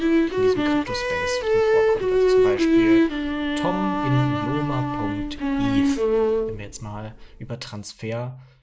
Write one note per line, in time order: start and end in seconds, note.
0.00 0.28 E4
0.31 0.56 F#4
0.56 0.84 D4
0.86 1.42 B4
1.42 1.98 A4
1.99 2.56 F#4
2.58 3.09 E4
3.09 5.36 D4
5.40 5.96 C#4
5.96 6.53 A3